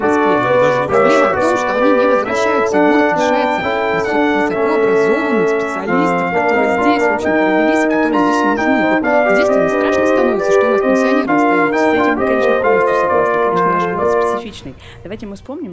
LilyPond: <<
  \new Staff \with { instrumentName = "trumpet" } { \time 4/4 \tempo 4 = 133 d''2 e''4 d''4~ | d''4 e''4 fis''4 g''4~ | g''4 fis''4 e''2~ | e''4 f''2. |
g''4. gis''8 ais''4 g''4 | f''4 dis''2 d''4 | dis''4 f''4 g''4 dis''4 | f''8 dis''8 d''4 c''4 d''4 | }
  \new Staff \with { instrumentName = "horn" } { \time 4/4 a'4 b'4 cis''4 b'4~ | b'4 a'2 b'4 | a'1~ | a'2 ais'2~ |
ais'2.~ ais'8 c''8 | d''4. b'8 c''4 b'4 | c''4 ais'2 c''4~ | c''4. ais'4 a'8 ais'4 | }
  \new Staff \with { instrumentName = "trombone" } { \time 4/4 fis'2 g'4 fis'4 | g'4 e'4 d'2 | e'4 d'4 cis'2~ | cis'4 c'4 d'8 dis'8 f'8 d'8 |
dis'2 f'4 dis'4 | d'8 g'2.~ g'8~ | g'4 f'4 dis'8 f'8 g'4 | f'1 | }
  \new Staff \with { instrumentName = "tuba" } { \time 4/4 d'4 b4 ais4 b4~ | b4 cis'4 d'4 b4 | cis'4 d'4 a2~ | a4 f4 ais8 c'8 d'8 ais8 |
dis'2 d'4 dis'4 | b4 c'8 d'8 dis'8 f'8 g'4 | c'4 d'4 dis'8 d'8 c'8 ais8 | a4 ais4 f4 ais4 | }
>>